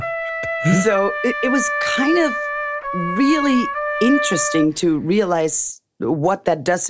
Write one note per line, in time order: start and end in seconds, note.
0.00 0.93 E5
0.93 2.81 D5
2.82 3.74 C#5
3.74 4.68 D5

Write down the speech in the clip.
so it, it was kind of really interesting to realize what that does.